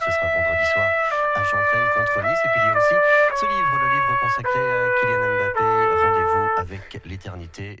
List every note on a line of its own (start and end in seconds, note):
0.00 1.10 E5
1.10 2.21 D5
2.23 2.74 E5
2.74 3.30 D5
3.30 4.41 C#5
4.44 5.55 B4
5.55 6.66 A4